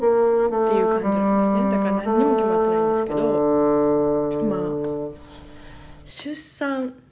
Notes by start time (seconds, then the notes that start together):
0.00 A#3
0.49 A3
1.01 G3
2.04 A3
3.07 D3